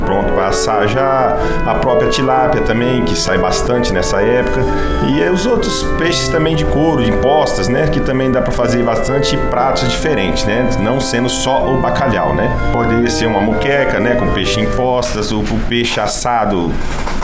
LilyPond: <<
  \new Staff \with { instrumentName = "trumpet" } { \time 4/4 \tempo 4 = 129 fis'4. gis'8 a'4 b'4 | cis''4 b'2 cis''4 | d''8 cis''8 b'4 a'4 b'4 | c''8 d''8 e''4 d''2~ |
d''2~ d''8 e''4.~ | e''8 f''4 g''2~ g''8~ | g''4 a''2 f''4 | g''4 f''4 dis''4 d''4 | }
  \new Staff \with { instrumentName = "horn" } { \time 4/4 cis'4 fis'8 e'8 fis'8 a'4 gis'8 | a'2 gis'4 a'4~ | a'4. g'4 fis'8 g'4~ | g'1~ |
g'4. b'4 c''4.~ | c''1~ | c''2. ais'4~ | ais'4 c''8 d''8 g'8 a'8 b'4 | }
  \new Staff \with { instrumentName = "trombone" } { \time 4/4 a8 b8 cis'2 e'4~ | e'4 fis'4 e'2 | d'1 | c'2 b2~ |
b4. g'2 a'8~ | a'4. e'2~ e'8~ | e'4 f'2. | dis'4. d'8 dis'8 f'8 g'4 | }
  \new Staff \with { instrumentName = "tuba" } { \time 4/4 fis8 gis8 a8 gis8 fis4 e4 | a4 d4 e4 a8 g8 | fis4 g4 d4 g8 f8 | dis8 d8 c4 g2~ |
g2~ g8 c'8 ais8 a8 | g8 f4 c'2~ c'8~ | c'4 f2 d'4 | dis'4 a8 b8 c'4 g4 | }
>>